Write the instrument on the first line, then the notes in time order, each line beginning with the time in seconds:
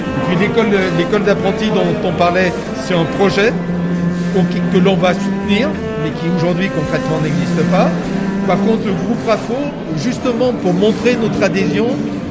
cello
0.00 C4
0.37 A#3
0.73 C4
1.14 A3
1.90 A#3
2.66 C4
3.45 F3
4.97 G3
5.77 A3
6.12 B3
6.51 C4
7.26 F3
8.05 G3
8.81 C3